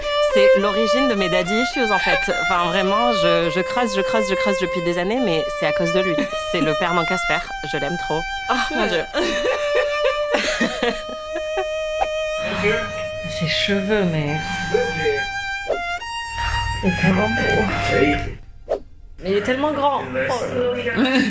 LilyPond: \new Staff \with { instrumentName = "violin" } { \time 4/4 \tempo 4 = 105 d''8 c''8 d''4 dis''8 f''8 g''4 | f''8 dis''8 d''4 c''2~ | c''4 d''2 dis''4 | f''4 g''2. |
d''2~ d''16 dis''4.~ dis''16~ | dis''1~ | dis''4 g''2~ g''8 f''8 | ais''4. gis''8 g''4 f''4 | }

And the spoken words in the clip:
c'est l'origine de mes daddy issues en fait. Enfin vraiment je, je creuse je creuse je creuse depuis des années mais c'est à cause de lui. C'est le père d'Anne Casper. Je l'aime trop. Oh mon dieu. Ses cheveux, mais. Il est tellement beau. Mais il est tellement grand.